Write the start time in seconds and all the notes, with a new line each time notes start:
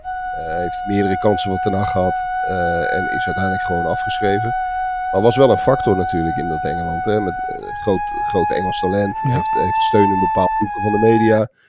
0.00 F#5
7.61 G#5
9.12 A5
10.63 G#5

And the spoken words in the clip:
Heeft meerdere kansen van Ten Hag gehad eh, en is uiteindelijk gewoon afgeschreven. Maar was wel een factor natuurlijk in dat Engeland. Hè? Met eh, groot, groot Engels talent. Ja. Heeft, heeft steun in bepaalde hoeken van de media.